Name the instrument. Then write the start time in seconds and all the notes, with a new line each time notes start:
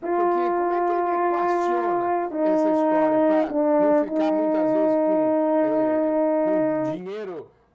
horn
0.02 F4
2.31 D#4
3.48 D4
4.06 D#4